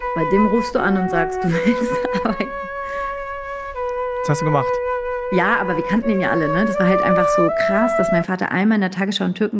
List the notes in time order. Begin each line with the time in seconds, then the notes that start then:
0.00 B4
0.73 F#4
1.50 B4
2.26 C#5
3.74 B4
6.01 C#5
6.74 D5
7.48 E5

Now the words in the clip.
Bei dem rufst du an und sagst, du willst arbeiten. Das hast du gemacht. Ja, aber wir kannten ihn ja alle, ne? Das war halt einfach so krass, dass mein Vater einmal in der Tagesschau einen Türken